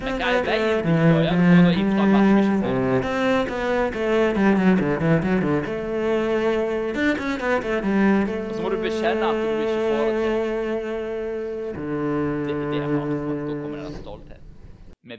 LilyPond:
\new Staff \with { instrumentName = "cello" } { \time 4/4 \tempo 4 = 138 c'8 b8 a4 e4 f4 | g2 c4 c'4 | b4 a4 g8 fis8 d8 e8 | fis8 d8 a2. |
d'8 cis'8 b8 a8 g4 a4~ | a1~ | a2. d4~ | d1 | }